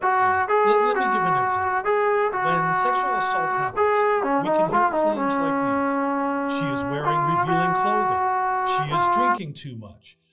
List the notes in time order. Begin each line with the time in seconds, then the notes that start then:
0.02 F#4
0.48 G#4
0.95 F#4
1.84 G#4
2.32 F#4
3.76 G#4
4.23 C#4
4.45 D#4
4.72 F4
4.92 D#4
5.15 C#4
7.05 F4
7.47 F#4
8.91 F4